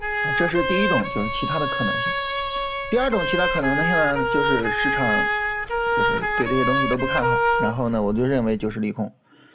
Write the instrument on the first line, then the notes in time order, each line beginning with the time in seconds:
oboe
0.00 G#4
0.53 C5
1.03 C#5
3.10 C5
3.61 G#4
4.14 A#4
4.63 G#4
5.69 A#4
6.21 G#4
6.44 C#5
6.98 C5
7.21 A#4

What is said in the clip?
啊！这是第一种，就是其他的可能性。第二种其他可能性呢，就是市场就是对这些东西都不看好，然后呢，我就认为就是利空